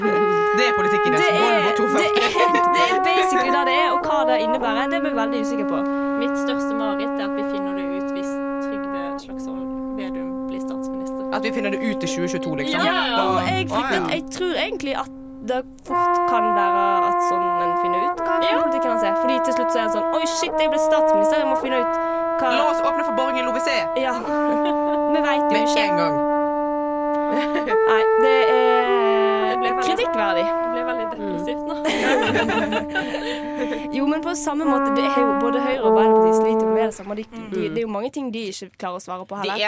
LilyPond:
\new Staff \with { instrumentName = "trombone" } { \time 4/4 \tempo 4 = 52 gis'2 f'8 fis'8 f'8 dis'8 | cis'1 | c'1~ | c'4.~ c'16 f'2 e'16~ |
e'4.~ e'16 dis'4 e'4~ e'16~ | e'4 d'2. | a'4 g'8 fis'8 e'4 d'4~ | d'2 cis'4 a4 | }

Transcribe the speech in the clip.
Det er politikken deres. Volvo Volvo det, 240. er, det er basically det det er, og hva det innebærer, det er vi veldig usikre på. Mitt største mareritt er at vi finner det ut hvis Trygve Slagsvold Vedum blir statsminister. At vi finner det ut i 2022, liksom. Ja, Og Da- jeg, frykter, Ah, jeg tror egentlig at det fort kan være at sånn en finner ut hva klimapolitikken hans er. Fordi til slutt så er en sånn Oi, shit, jeg ble statsminister, jeg må finne ut hva La oss åpne for boring i Lovise Ja. Vi veit jo med ikke. en gang. Nei, det er Det veldig- kritikkverdig. Det ble veldig depressivt nå. Jo, men på samme måte det er jo Både Høyre og Arbeiderpartiet sliter med det samme. De, de, det er jo mange ting de ikke klarer å svare på De heller.